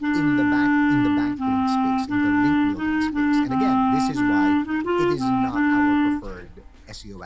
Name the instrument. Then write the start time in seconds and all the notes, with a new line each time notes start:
clarinet
0.00 D4
1.37 C4
2.07 D4
2.75 D#4
3.12 D4
3.46 C4
4.13 D4
4.65 D#4
4.84 F4
5.16 C4
5.51 D4